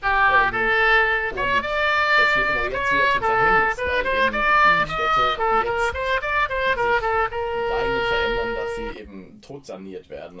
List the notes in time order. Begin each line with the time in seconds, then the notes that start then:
0.02 G4
0.51 A4
1.36 C#5
1.62 D5
2.73 C#5
3.20 A4
3.77 B4
4.04 C5
4.32 D5
4.88 D#5
5.38 A4
5.64 A#4
5.93 C5
6.21 D5
6.49 C5
6.76 A#4
7.01 A4
7.31 A#4